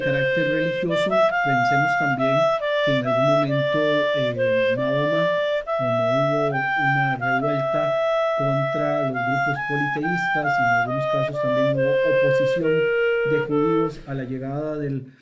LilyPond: \new Staff \with { instrumentName = "clarinet" } { \time 4/4 \tempo 4 = 138 c''2 d''8 e''8 f''4~ | f''4 e''4 d''4 e''4 | d''2 c''4 d''4~ | d''4 e''2 g''4~ |
g''8 f''8 e''2.~ | e''4 f''4 gis''4 g''4 | f''4 dis''4 d''4 c''4~ | c''4 ais'2 a'4 | }